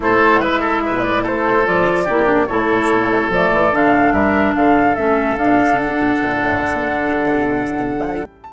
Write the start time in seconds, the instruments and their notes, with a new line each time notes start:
0.00 bassoon A3, clarinet E4, oboe A4, flute C5
0.40 bassoon G#3, oboe B4, flute E5
0.60 oboe A4
0.85 oboe B4
1.02 flute D5
1.23 bassoon A3, oboe A4, flute C5
1.65 bassoon F3, clarinet F4, flute D5
2.04 bassoon A#3, clarinet E4, oboe G4
2.24 clarinet D4
2.47 bassoon A3, clarinet E4, oboe A4, flute C#5
3.29 bassoon F3, clarinet A3, flute D5
3.52 bassoon E3
3.72 bassoon D3, clarinet D4, flute F5
4.12 bassoon G3, oboe A#4, flute E5
4.55 bassoon D3, oboe A4, flute F5
4.95 bassoon A3, clarinet C#4, flute E5
5.36 bassoon D4, clarinet D4, flute F5
5.79 flute F#5
6.23 bassoon D3